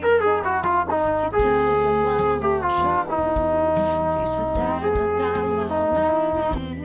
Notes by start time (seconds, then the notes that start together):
0.02 A#4
0.20 G#4
0.44 F#4
0.64 F4
0.90 D#4
1.32 G#4
2.41 G4
2.62 F4
3.09 D#4
4.81 G#4
5.69 D#4